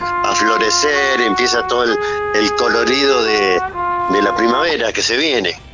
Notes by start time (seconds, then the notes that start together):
0.00 F4
0.92 F#4
1.87 G#4
3.25 F#4
3.72 F4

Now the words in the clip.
a florecer, empieza todo el, colorido de la primavera que se viene.